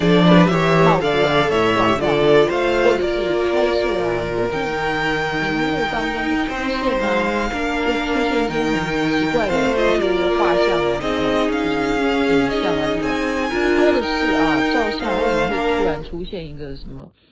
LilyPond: <<
  \new Staff \with { instrumentName = "violin" } { \time 4/4 \tempo 4 = 120 d''4 e''4 f''4 e''4 | d''4 f''4 d''2~ | d''4 g''2.~ | g''2 f''2~ |
f''4 g''2 f''8 dis''8 | d''2 dis''4 f''4~ | f''4 dis''4 gis''2 | g''2 f''2 | }
  \new Staff \with { instrumentName = "violin" } { \time 4/4 a'8 b'8 cis''4 d''4 cis''4 | a'4 c''4 ais'2~ | ais'1~ | ais'4 c''2 ais'4~ |
ais'2. c''4 | ais'2 gis'2~ | gis'2. ais'4~ | ais'2 c''4 ais'4 | }
  \new Staff \with { instrumentName = "viola" } { \time 4/4 d'4 g'4 a'4. g'8 | f'1~ | f'4 dis'2.~ | dis'2. d'4~ |
d'4 dis'2 c'8 f'8~ | f'2 dis'2 | cis'4 dis'2 f'4 | dis'2. d'4 | }
  \new Staff \with { instrumentName = "cello" } { \time 4/4 f4 e4 d4 a,4 | d4 a4 ais2 | ais,4 dis2. | dis'4 c'4 gis4 ais4~ |
ais4 dis2 a4 | ais2 c'4 cis'4~ | cis'2 c'4 d'4 | dis'2 a4 ais4 | }
>>